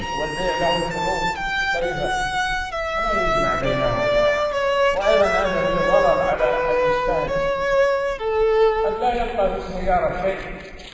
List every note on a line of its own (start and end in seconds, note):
0.00 0.90 A#5
0.90 1.36 A5
1.36 1.81 G5
1.81 2.71 F#5
2.71 3.62 E5
3.63 4.51 D5
4.51 4.97 C#5
5.01 5.23 D5
5.23 5.43 E5
5.43 6.34 C#5
6.38 7.27 B4
7.27 8.18 C#5
8.18 9.09 A4